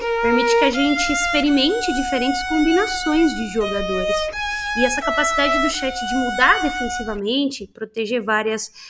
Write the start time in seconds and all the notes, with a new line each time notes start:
0.00 A#4
0.73 F5
1.46 F#5
3.60 D#5
4.32 G#5
5.01 E5
5.73 F#5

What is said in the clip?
Permite que a gente experimente diferentes combinações de jogadores. E essa capacidade do chat de mudar defensivamente, proteger várias